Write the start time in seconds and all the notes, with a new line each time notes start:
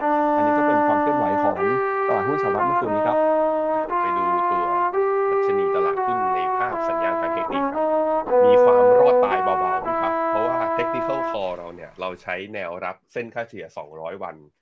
0.00 D4
1.56 G4
2.58 F4
2.84 D#4
3.89 F4
4.93 G4
5.96 F#4
6.71 E4
7.51 C#4
7.73 D#4
8.29 B3
9.30 F#4
9.84 E4